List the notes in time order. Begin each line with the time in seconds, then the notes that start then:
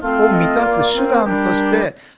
0.00 A3 C4 F4 F5
0.32 D#5
0.60 A#3 D5
0.93 C4 C5
1.24 G3 D4 G4 A#4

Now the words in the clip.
を満たす手段として